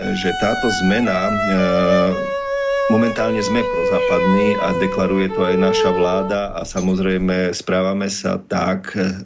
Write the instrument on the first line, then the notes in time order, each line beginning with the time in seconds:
violin
0.00 F#5
1.04 E5
1.56 D5
2.11 C#5
3.16 B4
5.28 A4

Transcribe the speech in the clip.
že táto zmena e, momentálne sme prozápadní a deklaruje to aj naša vláda a samozrejme správame sa tak,